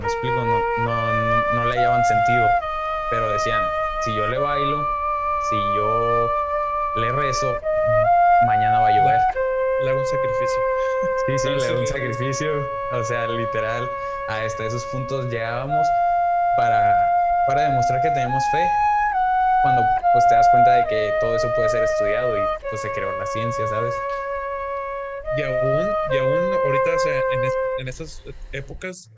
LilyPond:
\new Staff \with { instrumentName = "flute" } { \time 4/4 \tempo 4 = 69 ais'4 d''4 f''4 dis''4~ | dis''4 d''2.~ | d''8. dis''8 f''8 fis''4 c''4~ c''16~ | c''4.~ c''16 cis''2~ cis''16~ |
cis''2 f''2~ | f''4 gis''4 fis''4 f''4 | dis''2 cis''2~ | cis''4 dis''4 c''2 | }